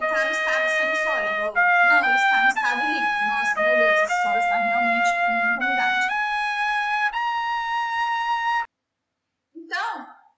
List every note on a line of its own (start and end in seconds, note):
0.00 1.53 D#5
1.54 2.02 F5
2.02 2.53 G5
2.55 3.56 G#5
3.56 4.07 D#5
4.08 5.60 F5
5.60 6.09 F#5
6.09 7.10 G#5
7.12 8.65 A#5